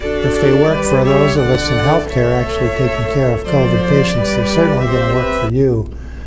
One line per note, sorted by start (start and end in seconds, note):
0.00 0.67 D4
0.00 0.69 F#4
0.00 0.70 A4
0.00 1.03 D5
0.67 1.36 G3
0.67 1.37 G4
0.67 1.04 B4
1.04 1.37 C#5
1.04 1.34 E5
1.34 2.05 D3
1.34 4.13 A4
1.34 2.06 D5
1.34 2.03 F#5
2.08 3.45 A3
2.08 3.44 C#5
2.08 3.45 E5
3.44 4.14 F3
3.44 4.13 C5
3.44 4.80 D5
4.16 4.78 G3
4.16 5.50 G4
4.16 4.84 B4
4.78 5.47 C4
4.78 5.49 E5
4.85 5.15 C5
5.15 5.49 B4